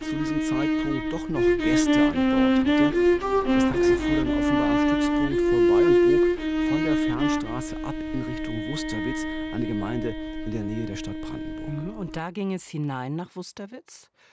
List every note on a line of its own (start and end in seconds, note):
0.01 1.33 D#4
1.35 1.59 F4
1.59 1.86 D#4
1.86 2.12 D4
2.14 2.65 C4
2.65 2.92 D4
2.92 3.19 F4
3.21 3.45 G4
3.45 3.71 C4
3.73 3.99 F4
3.99 4.25 D#4
4.25 5.30 D4
5.30 6.37 F4
6.38 7.17 D#4
7.18 7.44 D4
7.44 12.19 D#4